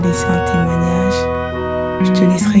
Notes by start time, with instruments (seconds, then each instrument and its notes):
0.00 bassoon A#3, trombone F#4, clarinet C#5 F#5
0.65 bassoon B3, clarinet B4 D#5
1.50 bassoon B2, trombone D#4, clarinet F#4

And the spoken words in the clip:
laisser un témoignage, je te laisserai